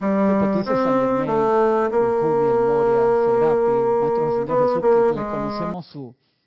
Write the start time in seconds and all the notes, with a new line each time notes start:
0.00 G3
0.65 C4
1.26 A3
1.91 A#3
4.47 B3
4.81 A#3
5.15 G#3